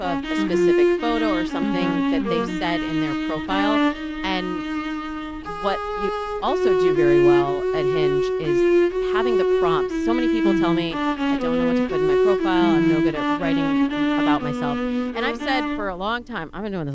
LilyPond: \new Staff \with { instrumentName = "viola" } { \time 4/4 \tempo 4 = 121 cis'8 dis'8 f'4 dis'4 cis'4~ | cis'8 ais8 dis'2 d'4 | dis'2. gis'4~ | gis'4 fis'4 f'4 fis'4~ |
fis'4 f'4 fis'2 | e'2 d'8 cis'8 b4 | fis'4 e'4. d'8 cis'4 | d'4 b4. ais8 d'4 | }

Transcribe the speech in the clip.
of a mm-hmm. specific mm-hmm. photo or something mm-hmm, that mm-hmm. they've said in their profile. And what you also do very well at Hinge is having the prompts. So many people mm-hmm. tell me, I don't know what to put in my profile. Mm-hmm. I'm no mm-hmm. good at writing about myself. And I've said for a long time, I've been doing this